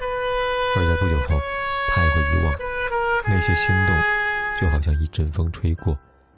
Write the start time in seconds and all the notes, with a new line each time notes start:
0.00 B4
1.29 C#5
2.59 B4
2.90 A#4
3.23 G#4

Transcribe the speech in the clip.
而在不久后，他也会遗忘那些心动，就好像一阵风吹过，